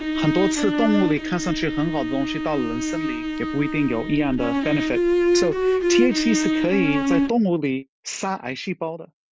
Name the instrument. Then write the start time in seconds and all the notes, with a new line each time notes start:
viola
0.00 D#4
0.55 D4
1.17 D#4
4.38 C#4
4.63 D#4
4.92 F4
5.51 F#4
5.81 F4
6.10 D#4
6.69 C#4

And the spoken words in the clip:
很多次动物里看上去很好的东西，到了人参里也不一定有一样的 benefit。So THC 是可以在动物里杀癌细胞的，